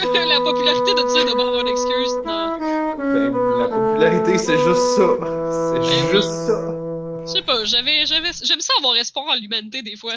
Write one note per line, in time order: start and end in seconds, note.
0.00 2.22 B3
2.24 2.59 E4
2.59 2.96 D#4
2.97 3.31 C#4
3.31 3.68 B3
3.69 4.43 A3
4.44 5.18 B3
5.18 7.40 E3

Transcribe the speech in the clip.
la popularité de ça, il doit bien avoir une excuse. Non. Ben, la popularité, c'est juste ça. C'est Ben juste ça. Je sais pas, j'avais, j'avais, j'aime ça avoir espoir en l'humanité des fois.